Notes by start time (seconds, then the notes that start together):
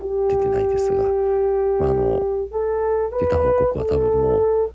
0.00 G4
2.51 A4
3.11 B4
3.76 A4